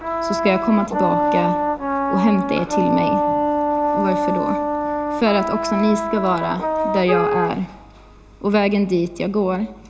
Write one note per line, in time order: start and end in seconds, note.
0.00 0.90 E4
0.93 1.78 D4
1.78 2.67 C#4
2.67 5.24 D4
5.24 6.59 E4
6.61 7.05 D#4
7.07 7.52 G#4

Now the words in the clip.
så ska jag komma tillbaka och hämta er till mig. Och varför då? För att också ni ska vara där jag är. Och vägen dit jag går,